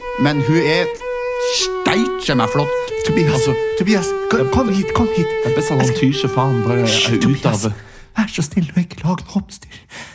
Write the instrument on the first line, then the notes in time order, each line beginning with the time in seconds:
violin
0.00 B4
0.31 A#4
0.99 B4
1.59 F#4
2.29 B4
2.89 A4
3.87 G4
4.81 A4
6.11 G4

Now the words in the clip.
men hun er steikje meg flott. Tobias, Tobias, kom, kom hit, kom hit. Det er best at han tyr seg faen bare er ute Tobias, av vær så snill og ikke lag noe oppstyr.